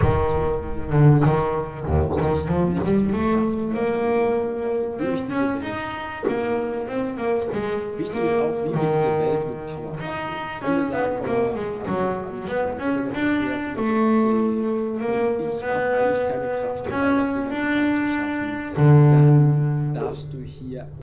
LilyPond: \new Staff \with { instrumentName = "double bass" } { \time 4/4 \tempo 4 = 96 dis4. d8 dis4 dis,8 dis8 | f8 g8 a4 ais2 | c'8 cis'8 dis'4 ais4 c'8 ais8 | gis4 ais4 dis2 |
dis'4 cis'8 b8 ais8 gis8 fis4 | b8 cis'8 d'4 a2 | ais4 b2 cis'4 | d'2 d2 | }